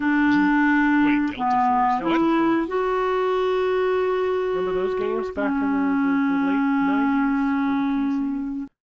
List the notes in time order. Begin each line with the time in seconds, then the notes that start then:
0.00 D4
1.36 B3
2.02 E4
2.67 F#4
5.35 C#4